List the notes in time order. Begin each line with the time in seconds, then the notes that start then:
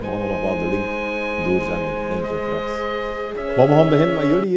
0.00 G#3 D#4 C5 G#5
2.22 G#4 D#5
3.35 C#4 C#5 E5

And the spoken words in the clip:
We gaan dan nog wel de link doorzenden, links of rechts. Maar we gaan beginnen met jullie.